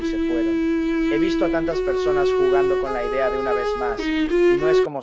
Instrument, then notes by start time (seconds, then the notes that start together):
viola
0.00 E4
1.71 F#4
2.85 G#4
3.98 D#4
4.30 F4
4.58 F#4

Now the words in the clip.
y se fueron. He visto a tantas personas jugando con la idea de una vez más, y no es como